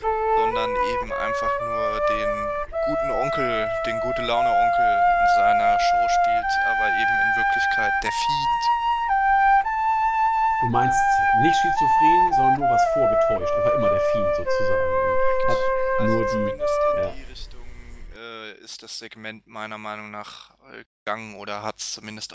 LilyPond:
\new Staff \with { instrumentName = "flute" } { \time 4/4 \tempo 4 = 112 a'4 b'4 cis''4 d''4~ | d''4 e''2. | f''1 | g''2. ais''4~ |
ais''4 g''4 a''2 | g''2 a''4 g''8 f''8 | e''4 d''2 c''4~ | c''2. d''4 | }